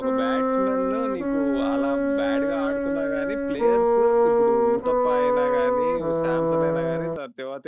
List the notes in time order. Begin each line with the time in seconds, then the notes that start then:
0.00 C4
1.18 C#4
3.58 A#3
4.82 B3
5.98 E3